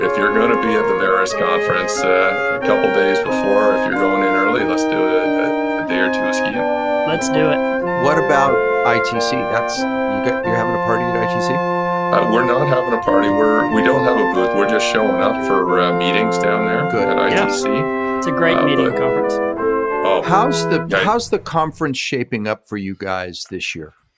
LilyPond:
<<
  \new Staff \with { instrumentName = "trumpet" } { \time 4/4 \tempo 4 = 92 cis''2 dis''4 f''4 | g''4 gis''4 f''4 g''4~ | g''4 gis''4 g''2 | a''4 f''4 g''2 |
a''1 | ais''4 a''4 g''2 | f''2. e''4 | d''4 e''8 d''8 c''4 b'4 | }
  \new Staff \with { instrumentName = "horn" } { \time 4/4 gis'4 ais'8 cis''4 c''8 cis''4~ | cis''4 c''4 ais'2~ | ais'4 c''4 d''4 c''4~ | c''2 d''4 c''4~ |
c''1 | d''4 a'4 d''4 c''8 g'8 | a'2 g'2 | f'4 e'4. fis'8 gis'4 | }
  \new Staff \with { instrumentName = "trombone" } { \time 4/4 f'2 gis'2 | ais'4 dis'4 f'4 dis'4~ | dis'2 d'4 e'4 | f'2. e'4 |
f'1~ | f'2. e'4 | c'2 d'4 c'4~ | c'4 b4 c'8 d'8 e'4 | }
  \new Staff \with { instrumentName = "tuba" } { \time 4/4 cis'8 c'8 ais4 gis4 cis'4 | c'8 ais8 c'4 d'4 dis'4 | d'4 c'4 b4 c'4 | f8 g8 a4 ais4 c'4 |
f2. f'4 | d'4 c'4 ais4 c'4 | f2 b4 c'4~ | c'4 gis4 a4 e4 | }
>>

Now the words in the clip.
If you're going to be at the Verisk conference uh, a couple days before, if you're going in early, let's do a, a, a day or two of skiing. Let's do it. What about ITC? That's you got you're having a party at ITC? Uh, we're not having a party. We're we don't have a booth. We're just showing up for uh, meetings down there Good. at ITC. Yeah. It's a great uh, meeting but, conference. Oh, how's the yeah, how's the conference shaping up for you guys this year?